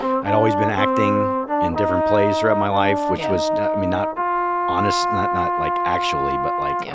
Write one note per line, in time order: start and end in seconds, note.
0.00 0.24 C4
0.24 0.73 D4
0.75 1.47 C4
1.47 1.72 D4
1.74 2.69 D#4
2.69 3.19 D4
3.19 4.16 D#4
4.16 6.86 F4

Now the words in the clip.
I'd always been acting in different plays throughout my life, which Yeah. was I mean not honest, not not like actually, but like Yeah.